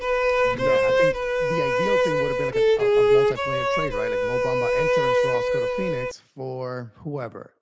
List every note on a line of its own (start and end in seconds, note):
0.00 0.56 B4
0.58 1.13 C5
1.13 2.52 B4
2.52 2.79 A4
2.79 3.34 G#4
3.35 3.90 C#5
3.90 6.11 B4